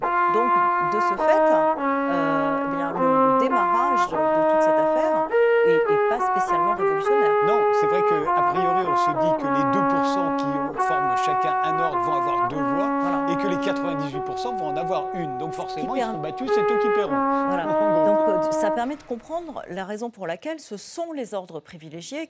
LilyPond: \new Staff \with { instrumentName = "trombone" } { \time 4/4 \tempo 4 = 102 f'2 dis'4 cis'4~ | cis'4 c'4 f'4 dis'4~ | dis'4 ais'4 gis'8 fis'8 f'8 g'8 | gis'2 f'8 fis'8 f'8 dis'8 |
cis'2~ cis'16 fis'4.~ fis'16~ | fis'16 f'4 cis'2~ cis'8. | fis'1 | gis'4 cis'4 dis'2 | }